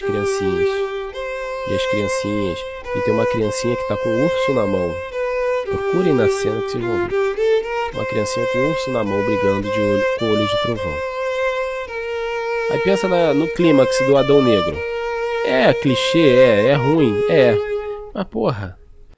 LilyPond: \new Staff \with { instrumentName = "violin" } { \time 4/4 \tempo 4 = 106 g'2 c''2~ | c''4 b'4 c''2~ | c''4 b'4 g'2 | f'8 g'8 a'8 ais'8 c''2 |
b'4 c''4 d''4 c''4~ | c''4 ais'2. | c''4 d''4 ais'2 | c''4. ais'8 gis'2 | }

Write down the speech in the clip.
criancinhas. E as criancinhas. E tem uma criancinha que tá com um urso na mão. Procurem na cena que vocês vão ver. Uma criancinha com um urso na mão brigando de olho, com olho de trovão. Aí pensa na- no clímax do Adão Negro. É clichê, é, é ruim, é. Mas porra,